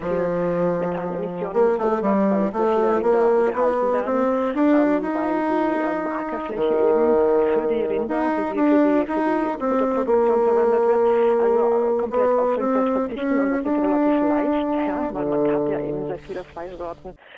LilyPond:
\new Staff \with { instrumentName = "bassoon" } { \time 4/4 \tempo 4 = 119 f2. ais8 a8 | g4 a4 ais4 b4 | c'4 d'4 dis'2~ | dis'4 dis2. |
dis'4 d'4 dis'4 c'4 | ais1 | b4 c'4 cis'4 d'4~ | d'2 d2 | }